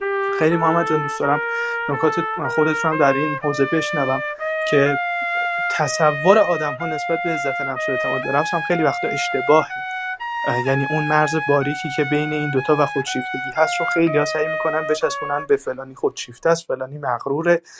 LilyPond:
\new Staff \with { instrumentName = "trumpet" } { \time 4/4 \tempo 4 = 124 g'4 a'4. ais'4. | a'4 ais'4 c''4 d''4~ | d''4 dis''4 f''2 | dis''2 f''2 |
dis''4 gis''4 f''2 | fis''4 ais''4 gis''2 | fis''2 gis''4 fis''4 | f''4 dis''2 cis''4 | }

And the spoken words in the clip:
خیلی محمد جان دوست دارم نکات خودت رو هم در این حوزه بشنوم که تصور آدم ها نسبت به عزت نفس و اعتماد به نفس هم خیلی وقتا اشتباهه. یعنی اون مرز باریکی که بین این دوتا و خودشیفتگی هست رو خیلی ها سعی می‌کنن بچسبونن به فلانی خودشیفته است فلانی مغروره.